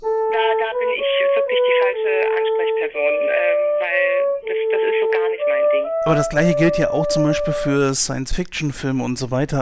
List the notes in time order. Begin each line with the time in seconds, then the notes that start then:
0.02 A4
0.71 B4
0.98 C#5
1.46 B4
1.92 A4
2.94 D5
3.89 C#5
4.42 A4
5.38 D5
5.84 E5
6.33 D5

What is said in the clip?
Da, da bin ich wirklich die falsche Ansprechperson, äh, weil das, das ist so gar nicht mein Ding. Aber das gleiche gilt ja auch zum Beispiel für Science-Fiction-Filme und so weiter.